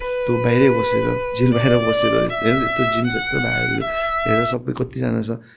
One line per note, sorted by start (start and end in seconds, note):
0.00 1.52 B4
1.52 2.28 D5
2.29 3.03 E5
3.03 3.79 F#5
3.80 4.54 E5